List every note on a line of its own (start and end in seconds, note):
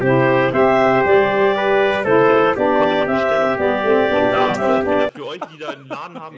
0.00 0.51 C3
0.00 0.52 E4
0.00 0.51 G4
0.00 0.52 C5
0.51 1.02 C4
0.51 2.04 G4
0.51 1.55 C5
0.51 1.03 E5
1.04 2.03 G3
1.04 2.04 D5
1.56 2.04 B4
2.03 2.54 A3
2.03 2.55 E4
2.03 2.55 A4
2.03 2.55 C5
2.55 3.07 B3
2.55 3.06 D4
2.55 5.09 G4
2.55 3.06 D5
3.06 3.58 C4
3.06 3.57 C4
3.06 3.57 E5
3.57 3.83 G3
3.57 3.83 B3
3.57 4.57 D5
3.83 4.09 A3
3.83 4.10 C4
4.09 4.35 B3
4.09 4.33 D4
4.33 4.59 G3
4.33 4.57 B3
4.57 4.82 C4
4.57 4.84 C4
4.57 4.82 E5
4.82 5.09 B3
4.82 5.08 D4
4.82 5.09 D5